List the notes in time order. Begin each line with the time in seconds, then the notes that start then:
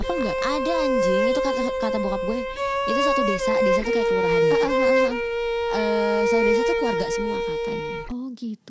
0.02 C5
2.56 C#5
3.39 C5
3.84 A#4
4.67 C5
5.09 A#4